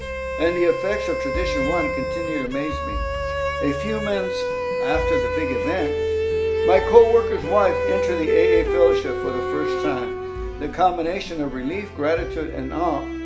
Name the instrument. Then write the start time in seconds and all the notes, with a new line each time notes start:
violin
0.00 C5
2.51 C#5
4.11 B4
5.77 A4
7.43 B4
8.25 A4
8.66 G4
9.04 F#4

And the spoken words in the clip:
And the effects of tradition one continue to amaze me. A few months after the big event, my co-worker's wife entered the AA fellowship for the first time. The combination of relief, gratitude, and awe